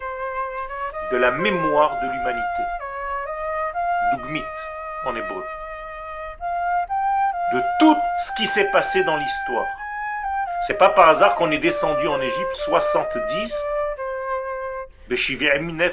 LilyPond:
\new Staff \with { instrumentName = "flute" } { \time 4/4 \tempo 4 = 129 c''4. cis''8 dis''4 c''4 | f''2 cis''4 dis''4 | f''4 dis''2.~ | dis''4.~ dis''16 f''4 g''4 f''16~ |
f''4.~ f''16 g''2~ g''16~ | g''4 gis''4 g''8 f''8 dis''4 | f''8 dis''8 d''4 c''4 d''4 | dis''4 d''4 c''2 | }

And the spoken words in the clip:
de la mémoire de l'humanité. Dugmit en hébreu. De tout ce qui s'est passé dans l'histoire. C'est pas par hasard qu'on est descendu en Égypte 70